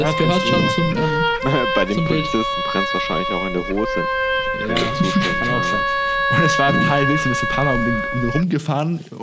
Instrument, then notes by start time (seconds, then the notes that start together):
oboe
0.03 C5
0.95 A#4
1.39 C5
1.85 C#5
3.75 C5
4.68 C#5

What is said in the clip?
Das gehört schon immer. zum. Ähm, Bei den. Polizisten brennt es wahrscheinlich auch in der Hose. Ja, kann auch sein. Und es war total wild, sind wir so ein paar Mal um den, um den rumgefahren,